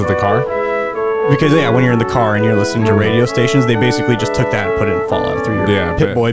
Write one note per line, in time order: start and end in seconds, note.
0.00 0.23 B3
0.00 0.46 F#4
0.00 0.94 B4
0.00 0.47 D5
0.26 0.49 A3
0.46 0.93 G#3
0.46 1.15 E4
0.46 0.94 E5
0.93 1.39 A3
0.93 1.40 A4
0.93 1.63 C#5
1.21 1.38 B3
1.38 1.87 F3
1.38 2.31 C#4
1.38 1.86 G#4
1.63 1.86 B4
1.86 2.33 F#3
1.86 2.32 F#4
1.86 2.33 A4
2.32 2.79 G#3
2.32 2.78 B3
2.32 3.25 E4
2.32 2.78 B4
2.78 3.03 A3
2.78 3.73 A3
2.78 3.02 C#5
3.03 3.25 B3
3.03 3.24 D5
3.24 3.71 C#4
3.24 4.16 A4
3.24 3.71 E5
3.72 4.16 D4
3.72 4.60 D4
3.72 4.18 F#5
4.16 4.62 G#3
4.16 4.63 B4
4.16 5.10 E5
4.60 5.08 A3
4.60 5.07 C#4
4.60 5.55 A4
5.09 5.99 B3
5.09 5.32 D4
5.09 5.99 D5
5.32 5.55 C#4
5.55 5.99 D4
5.55 5.99 G#4